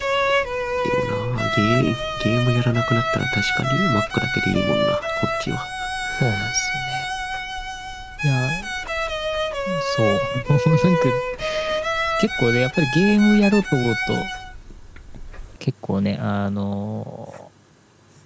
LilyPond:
\new Staff \with { instrumentName = "violin" } { \time 4/4 \tempo 4 = 132 cis''4 b'2 e''4 | dis''2 e''4 fis''4 | e''4 fis''4 d''4 e''4 | fis''1~ |
fis''2 gis''4 fis''8 e''8 | dis''4 cis''2 b'4~ | b'4 dis''4 e''4 fis''4 | gis''4 fis''8 gis''16 a''16 fis''2 | }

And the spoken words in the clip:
えでもなゲーゲームやらなくなったら確かに Mac だけでいいもんなこっちは そうなんですよね。いや、そう。も うなんか、結構ね、やっぱりゲームやろうと思うと、結構ね、あの、結